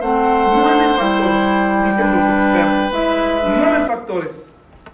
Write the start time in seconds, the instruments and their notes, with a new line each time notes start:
0.00 bassoon A3, clarinet C4, oboe C5, flute F#5
0.50 clarinet D4
0.98 bassoon G3, clarinet E4, flute G5
1.96 clarinet D4, oboe B4
2.91 bassoon G#3, clarinet E4, flute E5
3.41 clarinet D4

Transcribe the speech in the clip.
Nueve factores, dicen los expertos. Nueve factores.